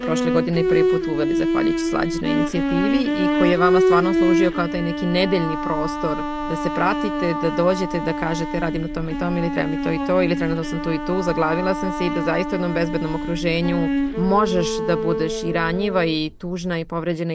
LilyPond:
\new Staff \with { instrumentName = "viola" } { \time 4/4 \tempo 4 = 119 b4 fis'4 e'2~ | e'8 d'8 cis'4 d'4 fis'4 | e'4 d'2.~ | d'1~ |
d'2 cis'2~ | cis'4 d'2.~ | d'2. cis'4 | a1 | }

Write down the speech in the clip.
prošle godine prvi put uveli zahvaljujući slađenoj inicijativi i koji je vama stvarno služio kao taj neki nedeljni prostor da se pratite, da dođete, da kažete radim na tome i tome ili treba mi to i to ili trenutno sam tu i tu, zaglavila sam se i da zaista u jednom bezbednom okruženju možeš da budeš i ranjiva i tužna i povređena